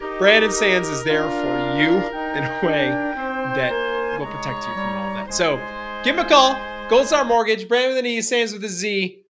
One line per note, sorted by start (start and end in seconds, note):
0.00 1.06 D#4
0.00 1.05 G4
0.00 3.16 A#4
0.00 1.06 D#5
1.06 2.12 D4
1.06 2.11 F4
1.06 2.11 F5
2.11 7.36 D#4
2.11 2.63 D#4
2.11 3.69 G5
2.63 3.15 D4
3.15 3.67 C4
3.15 4.20 C5
3.68 4.21 A#3
3.68 4.21 G#5
4.20 4.74 G#3
4.20 5.25 C#5
4.20 5.26 A#5
4.74 5.27 G3
5.26 7.36 G#3
5.26 7.36 C5
5.26 7.36 G#5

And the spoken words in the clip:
Brandon Sands is there for you in a way that will protect you from all of that. So give him a call. Gold Star Mortgage, Brandon with an E, Sands with a Z.